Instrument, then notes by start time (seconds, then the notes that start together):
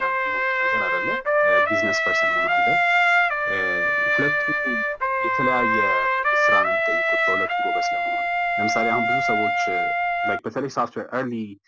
trumpet
0.00 C5
1.25 D5
1.66 E5
2.48 F5
3.30 D5
5.00 C5
6.23 D5
6.64 E5
7.48 F5